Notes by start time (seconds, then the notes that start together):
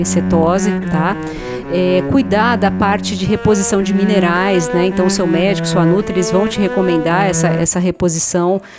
0.00 F#2
0.54 F#3
0.84 F3
1.09 D#3
1.38 B2
1.62 C#3
2.14 F#2
3.24 A#3
3.81 F#3
4.37 B3
4.90 G3
5.18 F#3
5.45 E3
6.00 A3
6.53 B3
7.11 E3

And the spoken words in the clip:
em cetose, tá? É, cuidar da parte de reposição de minerais, né? Então, seu médico, sua nutri, eles vão te recomendar essa, essa reposição